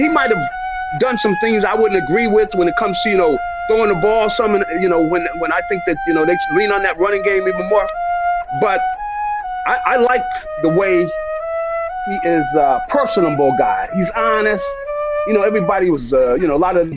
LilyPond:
\new Staff \with { instrumentName = "flute" } { \time 4/4 \tempo 4 = 121 f''4 fis''4 gis''4 fis''4~ | fis''4 f''2.~ | f''1 | g''2 dis''2 |
f''4 fis''4 gis''4 fis''4~ | fis''4 dis''2 e''4 | fis''2 e''4 fis''4 | e''8 d''8 cis''4 d''2 | }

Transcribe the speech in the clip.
he might have done some things I wouldn't agree with when it comes to you know throwing the ball. Some, you know, when when I think that you know they lean on that running game even more, but I, I like the way he is a personable guy. He's honest. You know, everybody was, uh, you know, a lot of the